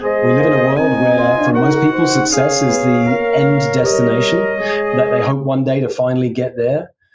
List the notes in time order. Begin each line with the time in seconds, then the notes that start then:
0.00 G#3 G#4 C5 D#5
0.37 A#3
0.76 C4 D#4 D#5 G#5
1.17 F4
1.37 D4
1.52 D#4 F#4 A#4 F#5
1.91 C5
2.28 C#4 G#4 C#5 F5
2.66 B3
3.05 A#3 A#4
3.81 G3 D#5
4.58 G#3 G#4